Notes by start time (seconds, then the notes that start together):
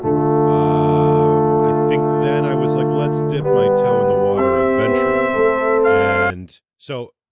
0.00 D3 A3 F4 D5
3.40 G3 B3 G4
4.36 C4 E5
4.85 B3
5.32 A3 A4
5.83 F5